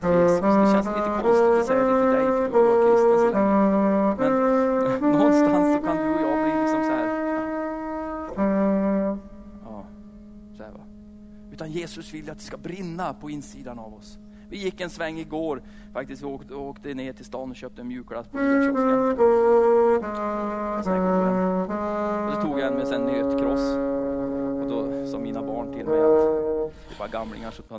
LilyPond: \new Staff \with { instrumentName = "bassoon" } { \time 4/4 \tempo 4 = 72 f8 g8 gis8 ais8 c'4 ais4 | g4 c'4 d'4 dis'4~ | dis'2 g4 gis4~ | gis1~ |
gis1~ | gis2 cis'8 c'8 ais4 | gis4 fis4 gis4 cis4~ | cis2. dis4 | }